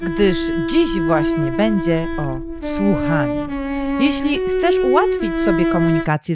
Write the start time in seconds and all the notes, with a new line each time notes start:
0.00 E4
2.61 D4
3.48 C#4
4.34 F#4
5.19 E4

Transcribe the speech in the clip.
gdyż dziś właśnie będzie o słuchaniu. Jeśli chcesz ułatwić sobie komunikację